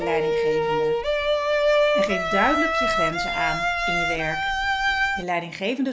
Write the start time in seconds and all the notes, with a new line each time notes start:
0.00 A#4
1.03 D5
2.09 E5
3.12 F5
4.18 G5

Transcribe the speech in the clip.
leidinggevende. En geef duidelijk je grenzen aan in je werk. Je leidinggevende